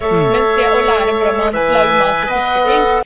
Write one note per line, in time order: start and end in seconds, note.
0.00 1.52 A3
0.00 1.53 A4
0.00 1.51 C#5
0.00 1.50 E5
1.52 2.26 E3
1.52 2.65 B4
1.52 2.26 E5
1.52 2.29 G#5
2.26 3.02 B3
2.26 3.02 D#5
2.26 3.03 F#5
2.65 3.03 A4